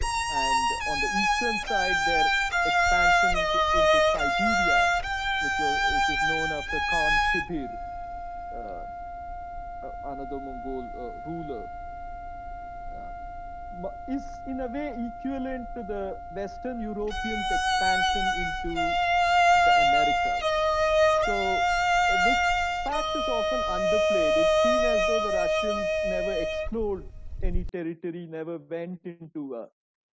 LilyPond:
\new Staff \with { instrumentName = "violin" } { \time 4/4 \tempo 4 = 72 ais''4 gis''4 g''4 f''4 | dis''4 f''4 g''2 | gis''4 f''2.~ | f''1~ |
f''1~ | f''8 fis''2 f''4.~ | f''8 dis''4 f''2 dis''8~ | dis''1 | }